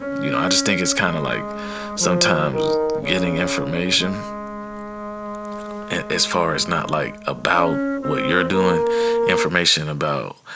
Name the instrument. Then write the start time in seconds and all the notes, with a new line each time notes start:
bassoon
0.00 C#4
1.02 G#3
2.00 F3
2.51 D#3
3.00 C#3
3.98 G#3
7.51 C#4
8.00 C4
8.50 A#3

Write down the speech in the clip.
you know I just think it's kind of like sometimes getting information as far as not like about what you're doing, information about